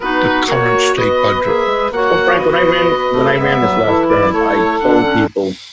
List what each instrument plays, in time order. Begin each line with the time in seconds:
0.00 bassoon B3, clarinet D#4, saxophone F#4, oboe B4
0.46 bassoon A#3, clarinet F#4, oboe C#5
0.96 bassoon B3, saxophone B4, oboe D#5
1.43 bassoon A#3, clarinet G#4, oboe E5
1.66 bassoon G#3
1.91 bassoon A#3, clarinet F#4, saxophone C#5, oboe F#5
2.37 bassoon B3, saxophone B4, oboe D#5
3.12 bassoon A3
3.34 bassoon G#3, clarinet B3, oboe E5
3.60 bassoon F#3
3.83 bassoon E3, clarinet E4, saxophone A4
4.07 saxophone B4, oboe D5
4.32 bassoon A3, saxophone A4, oboe C#5
4.79 bassoon D3, clarinet D4, oboe F#5
5.03 clarinet C#4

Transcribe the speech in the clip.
the current state budget? Well, Frank, when I ran when I ran this last term, I told people